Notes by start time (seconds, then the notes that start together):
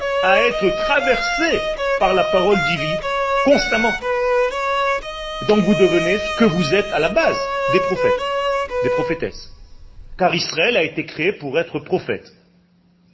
0.00 C#5
0.50 D#5
0.98 F5
1.51 D#5
1.77 C#5
2.00 D#5
2.50 F5
2.76 D#5
3.02 C#5
3.50 F#5
4.01 B4
4.50 C#5
5.02 D#5
7.20 C#5
7.95 B4
8.17 C#5
8.69 B4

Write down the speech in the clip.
à être traversé par la parole divine constamment. donc vous devenez ce que vous êtes à la base, des prophètes, des prophétesses. Car Israël a été créé pour être prophète.